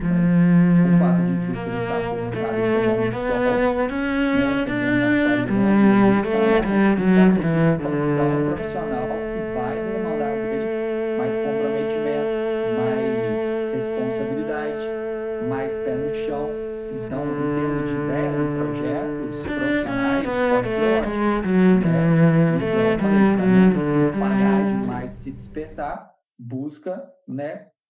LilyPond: \new Staff \with { instrumentName = "cello" } { \time 4/4 \tempo 4 = 77 f2 ais4 a4 | b4 cis'4 d'4 g4 | a8 g8 fis8 e8 d4 a4~ | a1~ |
a1~ | a2 d2~ | d4 d'8 cis'8 b8 a8 gis8 fis8 | e4 a8 g8 fis8 d8 g4 | }